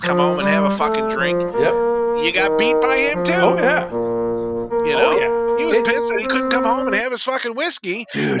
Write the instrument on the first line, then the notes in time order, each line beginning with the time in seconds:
bassoon
0.02 F3
0.39 G3
0.78 A3
1.17 F3
1.52 A#3
2.35 D#3
3.12 F3
3.89 A#2
4.69 A#3
6.21 C4